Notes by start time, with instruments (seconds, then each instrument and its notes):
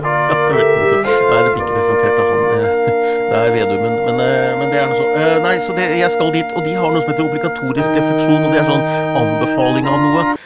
0.00 tuba A#3, trombone F4, horn A#4, trumpet D5
0.52 tuba A3, trombone G4, trumpet E5
0.78 tuba G3
1.03 tuba A3, trombone F4, horn C5, trumpet F5
1.58 tuba A#3, horn A#4, trumpet D5
2.59 trombone D4, trumpet F5
7.76 tuba D#3, trombone D#4, trumpet G5
9.31 tuba D#4
9.59 trumpet G#5
9.84 tuba D4, trombone F4, trumpet A#5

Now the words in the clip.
Ja, ja, det er veldig morsomt. Nei, det blir ikke presentert av han. Det er Vedumen, men, eh, men det er noe så. Eh, Nei, så det, jeg skal dit, og de har noe som heter obligatorisk refleksjon, og det er sånn anbefaling av noe.